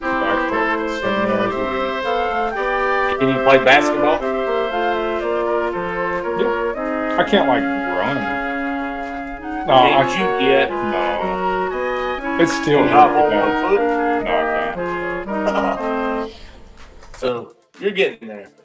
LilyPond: <<
  \new Staff \with { instrumentName = "flute" } { \time 4/4 \tempo 4 = 118 c''2 d''4 e''4 | f''4 g''4~ g''16 e''4 d''8.~ | d''16 e''4 f''8 e''8 d''4 c''8.~ | c''16 cis''4 dis''4 f''4.~ f''16~ |
f''2~ f''8 fis''8 gis''4 | fis''4 gis''4 ais''4 gis''4~ | gis''2 fis''4 f''4 | dis''4 c''8 cis''8 dis''2 | }
  \new Staff \with { instrumentName = "oboe" } { \time 4/4 g'4 a'8 c''4 b'8 c''4~ | c''4 d''4~ d''16 c''4 a'8 b'16~ | b'16 c''2~ c''8 ais'8 a'8.~ | a'16 ais'4 gis'2~ gis'8.~ |
gis'2. cis''4~ | cis''4 b'4 ais'4 dis''4 | cis''4 b'8 ais'2 gis'8 | g'4 gis'4 ais'4 c''4 | }
  \new Staff \with { instrumentName = "clarinet" } { \time 4/4 e'2 g'2 | a'4 g'2~ g'16 f'8.~ | f'16 g'4 f'2~ f'8.~ | f'4~ f'16 dis'4 cis'4.~ cis'16~ |
cis'2~ cis'8 dis'8 f'4 | fis'4 f'4 fis'2 | e'4 f'4 dis'4 d'4 | ais4 f'4 dis'8 cis'8 c'4 | }
  \new Staff \with { instrumentName = "bassoon" } { \time 4/4 c'8 b8 a4 g4 c'4 | b8 a8 b4~ b16 c'4 d'8.~ | d'16 c'8 ais8 a4 ais4 f8.~ | f16 ais4 c'4 cis'4.~ cis'16~ |
cis'16 cis2~ cis8. cis'8 c'8 | ais4 gis4 fis4 b4 | cis'4 d'4 dis'4 ais4 | dis4 f4 g4 a4 | }
>>